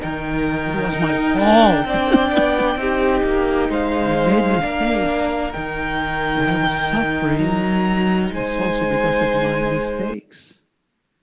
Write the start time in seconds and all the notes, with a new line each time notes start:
0.00 D#3 D#4 A#4 G5
0.92 D#4
1.39 D4
1.84 C4 D4 D5
2.31 B3
2.75 C4 D#4 G4
3.23 A#3
3.69 G#3 C5 F5
4.60 A#3 D4 A#4
5.52 D#3 D#4 G5
7.37 F#3 A#5
8.30 G#3 C5 G#5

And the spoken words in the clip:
it was my fault. I made mistakes. What I was suffering was also because of my mistakes.